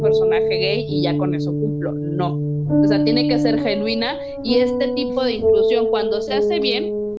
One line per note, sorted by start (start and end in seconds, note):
0.00 0.88 A3
0.88 2.67 D3
2.69 3.57 D4
3.57 4.47 C#4
4.47 5.36 B3
5.40 6.27 A3
6.27 7.17 G#3